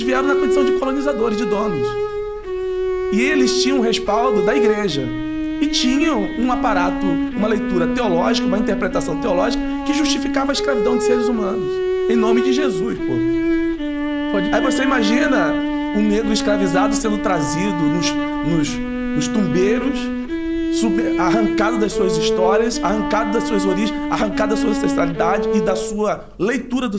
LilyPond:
\new Staff \with { instrumentName = "viola" } { \time 4/4 \tempo 4 = 74 fis'4 gis'2 fis'4~ | fis'4 gis'4 dis'2 | cis'4 b2 cis'4~ | cis'4 gis'4 fis'2 |
e'4 d'2. | cis'4 d'2 b4~ | b4 e'2 a4 | d'2 cis'4 a4 | }